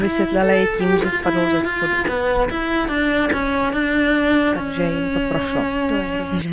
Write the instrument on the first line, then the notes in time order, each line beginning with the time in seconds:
cello
0.00 E4
0.41 A4
0.80 G4
1.04 F4
1.23 E4
1.64 F4
2.08 B3
2.50 E4
2.88 D4
3.32 C#4
3.73 D4
4.55 C#4